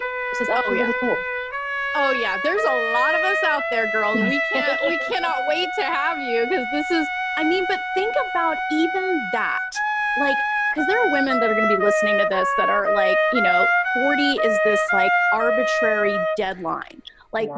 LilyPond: \new Staff \with { instrumentName = "trumpet" } { \time 4/4 \tempo 4 = 117 b'2. cis''4~ | cis''4 dis''2 e''4~ | e''2 fis''2~ | fis''1~ |
fis''2. gis''4~ | gis''4 fis''4 e''4 dis''4 | cis''4 dis''4 f''4 fis''4 | dis''4 f''4 dis''2 | }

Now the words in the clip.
This is oh, actually oh, yeah. really cool. Oh yeah, there's a lot of us out there, girls. We can't we cannot wait to have you because this is I mean, but think about even that. Like because there are women that are going to be listening to this that are like, you know, 40 is this like arbitrary deadline like yeah.